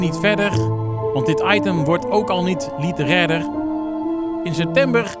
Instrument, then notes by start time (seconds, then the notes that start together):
tuba
0.00 E3
0.51 A2
1.00 A3
1.49 D4
1.77 C#4
2.00 B3
2.52 C#4
3.01 D4
3.53 D#4
4.03 E4
4.53 E3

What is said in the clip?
niet verder, want dit item wordt ook al niet literairder. In september